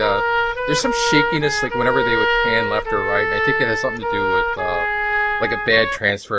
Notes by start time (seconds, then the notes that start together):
0.00 A#4
0.55 B4
0.82 A#4
1.41 G#4
1.70 A#4
2.85 A4
4.01 A#4
4.57 G#4
5.70 C#5